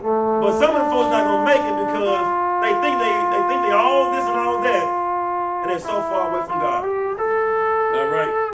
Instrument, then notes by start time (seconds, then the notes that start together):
trombone
0.00 A3
0.69 D4
2.05 F4
5.83 E4
6.48 F4
6.82 G4
7.17 A4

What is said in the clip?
But some of the folks not gonna make it because they think they they think they all this and all that, and they're so far away from God. All right,